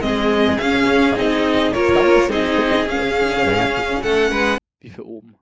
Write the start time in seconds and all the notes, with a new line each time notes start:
0.00 G#3 C4 G#4 D#5
0.57 C#4 F5
1.15 C4 D#4 D#5
1.73 A#3 F4 A#4 C#5
2.29 C4 D#4 G#4 D#5
2.86 C#4 F5
4.02 A3 A4 F#5
4.30 G#3 B4